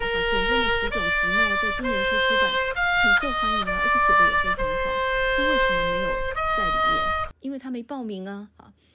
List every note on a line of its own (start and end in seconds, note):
0.00 0.90 A#4
0.90 1.81 D5
1.83 2.74 C5
2.75 3.20 F5
3.20 3.65 D#5
3.66 4.57 D5
4.57 6.35 C5
6.35 7.26 D#5